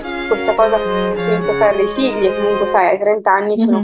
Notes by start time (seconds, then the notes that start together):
0.00 C#4 F4 G#4 F5
0.29 F#4 A#4
0.57 G#3 G#4 C5 D#5
0.84 F#3
1.16 F3 C#5 F5
1.41 C#3 F#5
1.69 G#3 D#5
1.95 D#4 C5
2.11 A#4
2.24 G#4 C5
2.52 F#4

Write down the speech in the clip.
questa cosa si inizia a fare dei figli e comunque sai, ai 30 anni sono Mhm.